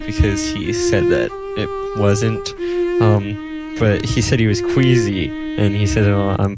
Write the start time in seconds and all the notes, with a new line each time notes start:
0.00 D#4
0.64 F4
1.29 G4
2.58 F4
3.18 D#4
4.48 F4
5.11 D#4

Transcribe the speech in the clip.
because he said that it wasn't. Um, but he said he was queasy, and he said, oh, "I'm